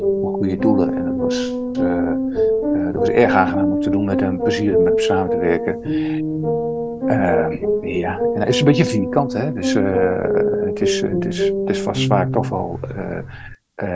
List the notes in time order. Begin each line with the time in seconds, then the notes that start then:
0.00 G3
0.59 C4
1.17 B3
1.75 C4
2.35 A3
2.62 D4
2.97 A#3
3.23 C4
3.52 D4
4.10 C4
4.39 A#3
4.70 A3
5.26 A#3
5.84 D#3
6.43 A#3
7.01 C4
7.28 A#3
7.61 G#3
8.17 A#3
8.47 B3
9.61 C4
9.92 A#3
10.21 G#3
10.80 G3
11.11 F3
11.36 G3
11.94 C3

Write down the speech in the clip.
voor goede doelen. En dat was, dat was erg aangenaam om te doen met hem, plezier met hem samen te werken. Uh, ja, en hij is een beetje vierkant, hè? dus het, is, het, is, het is vast vaak toch wel.